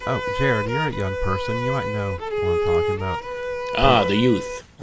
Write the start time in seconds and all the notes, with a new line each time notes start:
0.00 B4
0.67 A#4
0.91 B4
2.19 A4
2.30 G#4
2.99 A#4
3.22 B4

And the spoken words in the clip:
Oh, Jared, you're a young person. You might know what I'm talking about. Ah, the youth.